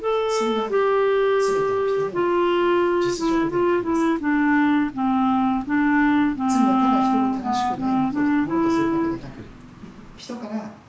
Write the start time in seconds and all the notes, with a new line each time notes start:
0.00 A4
0.70 G4
2.12 F4
3.17 E4
3.50 F4
3.82 E4
4.20 D4
4.93 C4
5.65 D4
6.35 C4
7.40 B3
7.77 C4
8.11 D4
8.46 E4